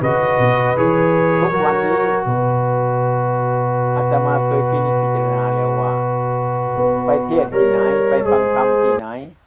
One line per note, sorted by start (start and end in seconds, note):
0.00 0.38 C#3
0.00 0.76 F#4
0.00 1.50 B4
0.00 0.77 D#5
0.39 0.77 B2
0.76 1.50 E3
0.76 1.51 G#4
0.76 2.23 C#5
1.50 2.25 F#3
1.50 7.51 F#4
1.50 2.25 A#4
2.23 6.75 B2
2.23 7.51 B4
2.23 8.98 D#5
6.76 7.51 B3
7.51 8.24 G3
7.51 8.24 A#4
7.51 8.25 C#5
8.24 8.99 G#3
8.24 8.99 G#4
8.24 8.99 C5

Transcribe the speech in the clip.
ทุกวันนี้อาตมาเคยพินิจพิจารณาแล้วว่าไปเทศที่ไหน ไปฟังธรรมที่ไหน